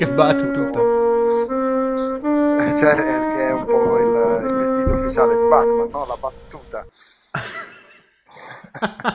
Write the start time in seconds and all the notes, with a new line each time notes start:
0.00 C#4
0.75 A#3
1.47 C4
2.22 D4
2.93 D#4
3.66 A#3
4.41 C4
5.14 A#3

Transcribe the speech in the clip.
Che battuta. Cioè, è- che è un po' il, il vestito ufficiale di Batman, no? La battuta.